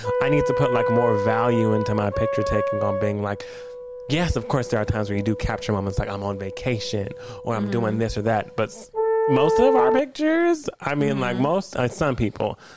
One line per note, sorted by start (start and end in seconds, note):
0.03 2.11 B4
2.11 3.16 C#5
3.16 8.94 B4
8.94 9.99 A4